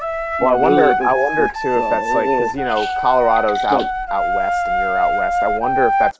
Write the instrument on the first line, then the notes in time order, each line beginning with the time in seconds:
flute
0.00 E5
0.51 F#5
1.00 G#5
1.53 A5
2.55 F#5
4.07 F5
5.60 G5